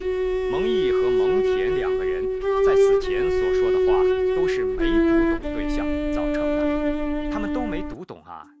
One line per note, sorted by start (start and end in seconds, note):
0.01 2.41 F#4
2.41 3.01 G4
3.02 4.78 F#4
4.78 5.38 E4
5.42 7.94 D4